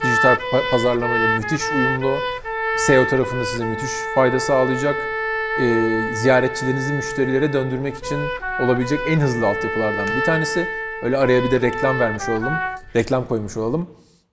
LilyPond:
\new Staff \with { instrumentName = "oboe" } { \time 4/4 \tempo 4 = 150 a'4 b'4. a'4 gis'8 | a'4 b'4 a'2 | b'4 a'2.~ | a'1~ |
a'1 | b'4 fis'4 b'4 a'4~ | a'1 | b'4 a'4. g'8 fis'4 | }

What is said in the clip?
Dijital pazarlama ile müthiş uyumlu. SEO tarafında size müthiş fayda sağlayacak. E, ziyaretçilerinizi müşterilere döndürmek için olabilecek en hızlı altyapılardan bir tanesi. Öyle araya bir de reklam vermiş olalım. Reklam koymuş olalım.